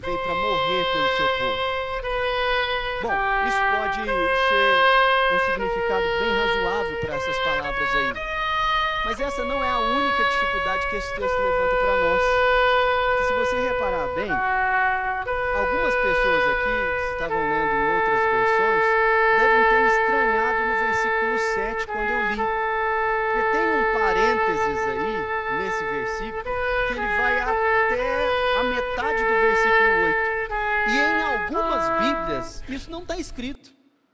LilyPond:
\new Staff \with { instrumentName = "oboe" } { \time 4/4 \tempo 4 = 59 c''2 b'4 g'4 | c''4. ais'4. c''8 cis''8 | dis''4 cis''2 b'4~ | b'2 fis'4 b'4~ |
b'4 a'2.~ | a'4. gis'8 a'2~ | a'2 b'8 gis'8 a'8 b'8~ | b'8 a'4. gis'4 e'4 | }